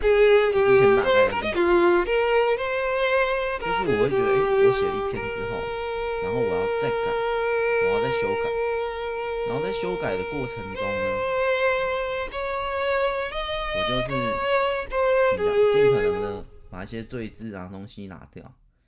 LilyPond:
\new Staff \with { instrumentName = "violin" } { \time 4/4 \tempo 4 = 117 gis'4 g'4 c''8 ais'16 dis''16 f'4 | ais'4 c''2 ais'8 gis'8 | g'2 ais'2~ | ais'1~ |
ais'1~ | ais'4 c''2. | cis''2 dis''4. cis''8~ | cis''4 c''4 gis'2 | }